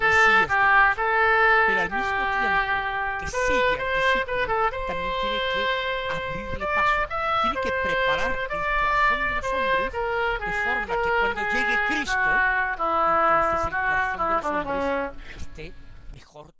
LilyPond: \new Staff \with { instrumentName = "oboe" } { \time 4/4 \tempo 4 = 127 a'4 g'4 a'2 | g'2. b'4 | c''4 b'8 a'8 c''2~ | c''2 d''4 e''4 |
c''2 d''2 | c''4 ais'4 gis'4 ais'4 | gis'4. fis'4. e'4~ | e'4 fis'4 e'8 d'8 cis'4 | }